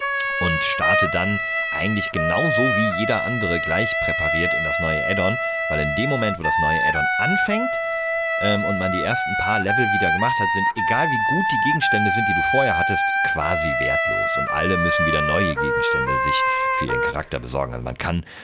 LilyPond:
\new Staff \with { instrumentName = "trumpet" } { \time 4/4 \tempo 4 = 112 cis''4. dis''8 e''2 | dis''4. e''2~ e''8~ | e''1 | a''4 fis''4 e''2~ |
e''4 fis''4 g''4 ais''4 | a''2 g''2~ | g''4 e''2 d''4~ | d''4 ais'4 c''4. ais'8 | }